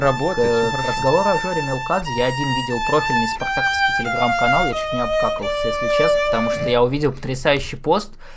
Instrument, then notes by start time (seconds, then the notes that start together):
violin
0.00 A5
2.04 A#5
2.69 A5
3.40 G5
4.04 F5
4.72 D#5
5.42 D5